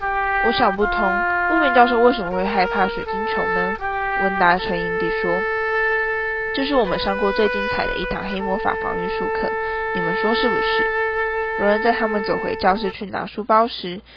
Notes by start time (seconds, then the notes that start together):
0.00 G4
0.80 F4
2.31 A#4
3.06 A4
3.79 G4
4.57 A4
6.85 B4
8.39 A4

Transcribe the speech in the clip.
我想不通，陆明教授为什么会害怕水晶球呢？温达沉吟地说。这是我们上过最精彩的一堂黑魔法防御术课，你们说是不是？荣恩在他们走回教室去拿书包时，